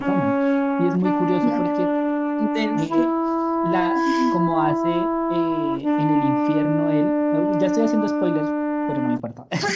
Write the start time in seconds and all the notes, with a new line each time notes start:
0.00 C#4
1.00 D4
2.87 E4
5.79 D4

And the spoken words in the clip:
toman. Y es muy curioso porque eh, la, como hace eh, en el infierno él, ya estoy haciendo spoilers, pero no me importa,